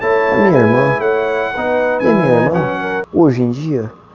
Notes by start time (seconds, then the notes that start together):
0.00 A3 E4 C#5 A5
0.49 G#3 B4 G#5
0.99 A3 C#5 F#5
1.54 B3 D#4 B4
1.99 E3 E4 G#5
2.29 D#4
2.51 F#3 C#4 F#5
2.81 A#4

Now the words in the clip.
a minha irmã. E a minha irmã, hoje em dia,